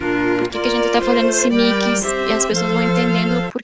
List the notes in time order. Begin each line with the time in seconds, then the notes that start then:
0.00 A#2 D4 F4 A#4
0.50 A#3 F4 A#4 D5
0.99 A3 C5
1.50 G3 A#4 D5 G5
2.00 G4 C5 E5
2.07 C4
2.50 F3 A4 F5